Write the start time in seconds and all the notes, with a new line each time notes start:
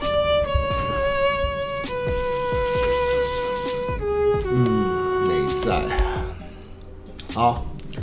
0.00 D5
0.46 C#5
1.87 B4
3.98 G#4
4.44 F#4